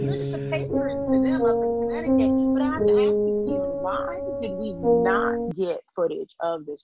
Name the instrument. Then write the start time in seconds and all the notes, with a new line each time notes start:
tuba
0.00 C#3
0.72 C#4
1.06 C4
1.39 A#3
2.05 C4
2.77 G#3
3.46 C#4
4.83 A#3